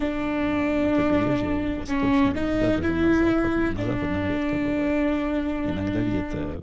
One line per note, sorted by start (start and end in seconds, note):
0.00 1.87 D4
1.87 2.34 C#4
2.34 2.81 D#4
2.82 3.75 E4
3.75 6.56 D4